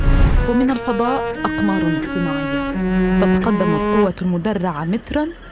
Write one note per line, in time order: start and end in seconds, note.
0.00 0.34 C#4
0.34 0.68 B3
0.71 1.35 A#3
1.35 2.03 D#4
2.05 2.73 C#4
2.73 3.42 F#3
3.44 4.07 G#3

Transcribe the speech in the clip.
ومن الفضاء أقمار اصطناعية. تتقدم القوة المدرعة متراً